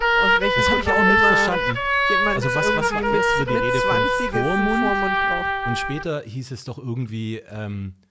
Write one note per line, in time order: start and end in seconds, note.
0.00 0.40 A#4
0.40 0.83 B4
0.85 1.50 A4
1.51 1.72 B4
1.74 2.39 C#5
2.41 2.81 B4
2.81 2.90 A#4
2.90 3.01 G#4
3.02 3.45 A#4
3.46 4.32 B4
4.32 6.04 G4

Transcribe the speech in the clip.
Aus welchem Das habe ich auch nicht immer verstanden. Jemand Also was- was war erst mit, wird die mit Rede von 20 einen Vormund? Vormund braucht. Und später hieß es doch irgendwie, ähm,